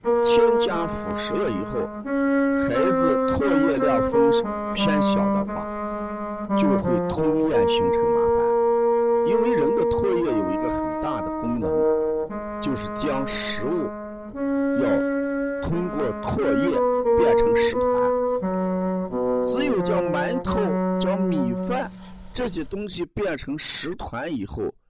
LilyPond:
\new Staff \with { instrumentName = "bassoon" } { \time 4/4 \tempo 4 = 88 ais4 gis2 cis'4 | c'4 cis'8 c'8 ais8 gis8 g4 | gis4. g8 f8 dis8 ais4~ | ais2. dis'4~ |
dis'4 dis4 gis2~ | gis4 cis'2 gis4 | cis'8 b8 ais4 b4 fis4 | b,4 f4 fis2 | }